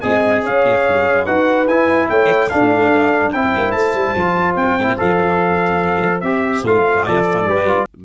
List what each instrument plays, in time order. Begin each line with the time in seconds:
0.00 tuba C4, trombone G#4, horn D#5, trumpet G#5
0.43 tuba C#4, horn C#5, trumpet F5
1.25 tuba D#4, trombone F#4, horn B4, trumpet F#5
1.67 tuba E4, trombone E4, trumpet G#5
2.09 tuba A3, horn C#5, trumpet G5
2.49 trombone D4, tuba D4, horn A4, trumpet F5
3.32 tuba C4, trombone E4, horn C5, trumpet G5
3.57 tuba A#3
3.71 tuba A3, trumpet A5
3.94 tuba G3
4.15 tuba F3, trombone F4
4.55 tuba C4, trumpet G5
4.80 trombone E4
4.97 tuba F3, trombone A4, trumpet F5
6.20 tuba C4, trombone G4, trumpet E5
6.63 tuba A3, trombone F4, trumpet F5
7.05 tuba F3, trombone A4, trumpet D5
7.46 tuba G3, trombone G4, horn B4
7.67 trombone F4